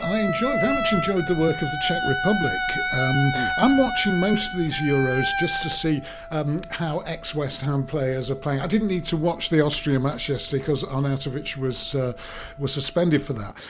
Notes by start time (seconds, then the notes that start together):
0.00 E5
1.15 F#5
4.70 G5
5.87 E5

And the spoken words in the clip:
I enjoyed very much enjoyed the work of the Czech Republic. Um, Hmm. I'm watching most of these Euros just to see um, how ex West Ham players are playing. I didn't need to watch the Austria match yesterday because Arnautovic was uh, was suspended for that.